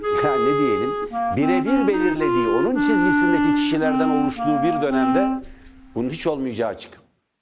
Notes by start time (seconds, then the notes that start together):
0.00 G#4
1.09 A#3
1.38 C4
1.63 C#4
1.89 D#4
2.17 F4
2.71 D4
3.79 C4
4.34 A#3
4.86 C4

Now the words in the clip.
yani ne diyelim birebir belirlediği, onun çizgisindeki kişilerden oluştuğu bir dönemde bunun hiç olmayacağı açık.